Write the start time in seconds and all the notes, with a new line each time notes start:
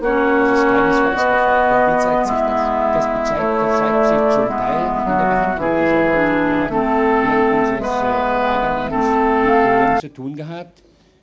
0.00 A#3 C#4 F#4 C#5
1.13 B3 D#5
2.24 G#3 E4 E5
3.36 A3 C#5
3.92 D5
4.47 G#3 B3 E5
5.04 F#3 F#4
5.56 E3 E4 G#4
6.14 D4
6.68 A3 C4 A4
7.79 G#3 B3 B4
8.88 A3 C4 A4
9.46 F5